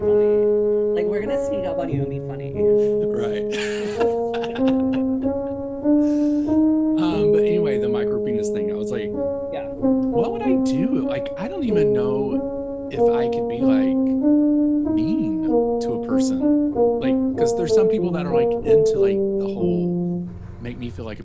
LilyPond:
\new Staff \with { instrumentName = "tuba" } { \time 4/4 \tempo 4 = 95 gis2 cis'4 cis4 | gis2~ gis16 ais4 c'8.~ | c'16 cis'4 d'4 dis'4 gis8.~ | gis2~ gis8 cis'4 c'8 |
ais8 c'4 cis'4 gis4 cis'8~ | cis'8 ais4 c'4 d'4 dis'8~ | dis'8 ais4 c'8 d'8 ais8 c'8 ais8 | a8 f8 ais8 a8 g4 f4 | }